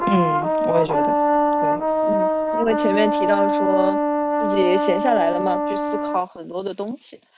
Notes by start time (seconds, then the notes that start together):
0.00 F4
0.43 D#4
0.92 D4
1.78 D#4
2.68 D4